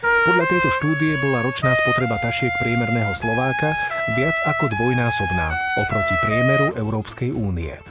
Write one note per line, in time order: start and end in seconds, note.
0.02 0.40 A#4
0.40 0.80 C5
0.80 1.60 C#5
1.62 1.99 D#5
1.99 3.19 F5
3.21 3.89 G#5
3.89 4.69 E5
4.70 5.50 G#5
5.50 5.90 F#5
5.90 6.30 E5
6.30 6.70 D#5